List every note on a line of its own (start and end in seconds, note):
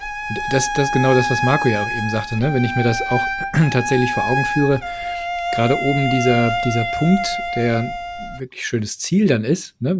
0.00 2.40 G#5
2.41 3.61 G5
3.61 4.81 G#5
4.81 8.40 F5